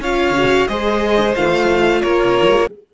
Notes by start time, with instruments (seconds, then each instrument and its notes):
0.00 cello C#4, viola F4, violin C#5 F5
0.35 viola F#4
0.67 cello G#3, viola G#4, violin C5 D#5
1.35 cello A3, viola F4, violin F5
2.01 cello A#3, violin A#4 C#5